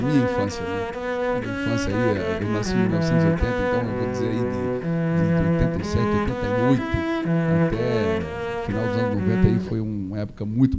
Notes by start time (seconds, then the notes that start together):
0.00 B3
0.48 A#3
0.93 B3
1.44 C#4
1.90 B3
2.17 A3
2.42 G#3
2.65 F#3
2.90 E3
3.39 B3
3.84 B2
4.82 E3
5.81 G#3
6.28 B3
6.77 E4
7.24 E3
7.73 A3
8.21 A#3
8.71 B3
9.17 F#3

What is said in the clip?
minha infância, né? A minha infância aí, eh, eu nasci em 1980, então eu vou dizer aí de, de, de 87, 88 até final dos anos 90 aí foi uma época muito